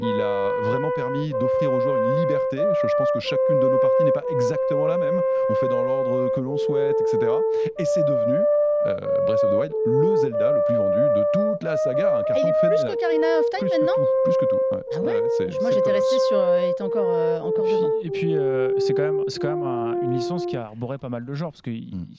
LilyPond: \new Staff \with { instrumentName = "horn" } { \time 4/4 \tempo 4 = 93 b'2 c''2 | d''4 c''4. b'8 c''4~ | c''2 a'2 | d''2 cis''4 a'4 |
d''2 dis''8 d''8 dis''4 | ais'4 c''2 ais'4 | c''2 ais'4 a'4 | g'2 f'2 | }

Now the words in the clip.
Il a vraiment permis d'offrir aux joueurs une liberté. Je, je pense que chacune de nos parties n'est pas exactement la même. On fait dans l'ordre que l'on souhaite, etc. Et c'est devenu Breath of the Wild le Zelda le plus vendu de toute la saga. Un Et il carton est plus qu'Ocarina of Time Plus que maintenant tout, plus que tout. ouais. Ah ouais Moi, j'étais resté sur. euh, il était encore, euh, encore Et puis- devant. Et puis, euh, c'est quand même, c'est quand même un- une licence qui a arboré pas mal de genres parce qu'ils Mm.